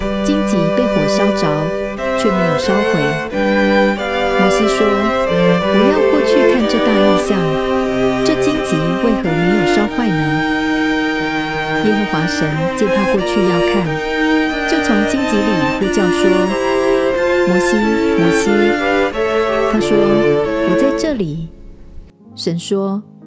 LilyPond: <<
  \new Staff \with { instrumentName = "violin" } { \time 4/4 \tempo 4 = 91 d''2. e''4 | fis''4 g''4 f''4 e''4 | d''4 c''4 d''4 dis''4~ | dis''2 f''4 g''4~ |
g''2.~ g''8 gis''8 | ais''4 g''2 a''4 | ais''2 a''4. g''8 | f''4 e''4 d''4 cis''4 | }
  \new Staff \with { instrumentName = "violin" } { \time 4/4 b'2. c''4~ | c''4 b'4 d''4. c''8~ | c''8 b'8 a'4 g'2~ | g'2 ais'2~ |
ais'2. c''4 | d''4 ais'4 dis''2 | d''4 c''2 a'4~ | a'8 b'8 cis''4 a'2 | }
  \new Staff \with { instrumentName = "viola" } { \time 4/4 g'1 | a'4 d'4 g'2 | a'8 g'4 f'8 dis'8 d'8 c'4~ | c'2 f'4 dis'4~ |
dis'1 | f'4 dis'4 ais'4 dis'4 | f'4 g'4 f'4 e'4 | f'8 g'8 a'8 g'8 f'4 e'4 | }
  \new Staff \with { instrumentName = "cello" } { \time 4/4 g2. c'8 b8 | a4 g4 b4 c'4 | f8 g8 a4 b4 c'4 | c4 c'4 d'4 dis'4~ |
dis'4 dis4 dis'8 d'8 c'4 | ais4 dis'4 d'4 c'4 | d'4 e'4 f'4 cis'4 | d'4 a4 d4 a4 | }
>>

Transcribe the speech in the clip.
荆棘被火烧着，却没有烧毁。摩西说：“我要过去看这大异象，这荆棘为何没有烧坏呢？”耶和华神见他过去要看。就从荆棘里呼叫说：“摩西，摩西！”他说：“我在这里。”神说